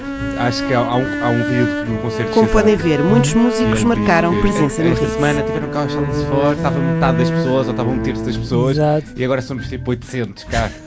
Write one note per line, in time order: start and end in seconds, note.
0.00 0.92 C#4
0.92 1.86 D4
1.86 2.80 A3
2.80 3.27 B3
3.29 3.75 A3
3.78 4.69 G#3
4.69 5.63 A3
5.64 6.56 D3
6.56 7.50 E3
7.50 8.44 A2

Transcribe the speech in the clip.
acho que há um, há um vídeo do, do concerto Como de podem ver, muitos uhum. músicos marcaram presença no Esta Ritz. semana tiveram cá o Challenge fora, estava metade das pessoas ou estavam um terço das pessoas Exato. e agora somos tipo 800 cá.